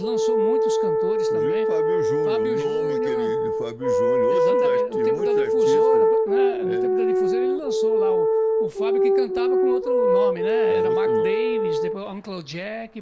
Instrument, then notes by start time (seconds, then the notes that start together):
horn
0.00 A4
3.80 B4
4.91 A4
5.17 G#4
5.45 A4
6.27 G4
6.51 F#4
7.63 A4
8.75 G4
9.27 F#4
9.82 B4
10.36 A4